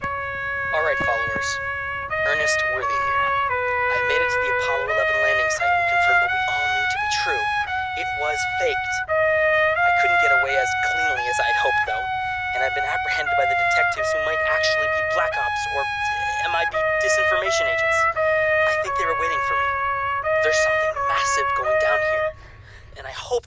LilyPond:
\new Staff \with { instrumentName = "trumpet" } { \time 4/4 \tempo 4 = 86 cis''2. dis''4 | cis''4 b'2 dis''4 | f''4 fis''4 gis''4 fis''4~ | fis''4 dis''4 f''4 fis''4 |
gis''4 fis''2 f''4 | dis''2 gis''2 | dis''4 e''4 dis''4 cis''4~ | cis''4 dis''4 cis''4 dis''4 | }